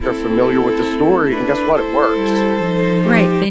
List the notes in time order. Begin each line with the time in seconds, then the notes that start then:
0.00 A3 C4 E4 A4
1.30 D4 B4
1.74 E4 A4 C5
2.16 G3
2.59 F3 D#4
3.03 G4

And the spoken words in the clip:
they're familiar with the story, and guess what? It works. Right, they